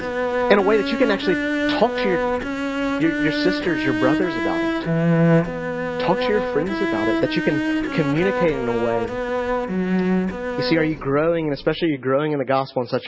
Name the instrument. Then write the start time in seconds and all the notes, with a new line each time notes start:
cello
0.00 B3
0.59 C#4
1.21 D4
1.80 B3
2.42 C#4
3.02 D4
3.66 D#4
4.22 E4
4.85 E3
5.45 B3
6.67 E4
7.23 D#4
7.87 C#4
8.18 B3
8.48 A#3
9.08 B3
9.68 F#3
10.30 B3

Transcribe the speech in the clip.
in a way that you can actually talk to your, your, your sisters, your brothers about it. Talk to your friends about it, that you can communicate in a way. You see, are you growing, and especially are you growing in the gospel in such